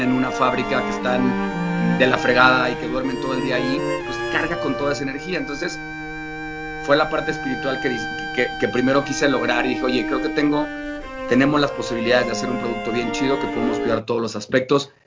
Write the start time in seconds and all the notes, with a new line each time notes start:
0.00 A#3 D4 A#4 F5
0.52 G#3
1.01 G3 G5
1.52 F3
2.00 D#3 D#4
3.01 D3 F4 A#5
3.51 C5 G#5
3.77 A#5
4.00 A#2 D5 G#5
4.51 G5
4.99 D#3 D#4 A#4
9.02 D#4
10.51 D4
11.01 C4 C5
11.55 A#3
12.03 G#3 F5
13.01 A#3 D4 A#4
13.53 G#4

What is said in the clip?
en una fábrica, que están de la fregada y que duermen todo el día ahí, pues carga con toda esa energía. Entonces, fue la parte espiritual que, que, que primero quise lograr y dije, oye, creo que tengo, tenemos las posibilidades de hacer un producto bien chido, que podemos cuidar todos los aspectos,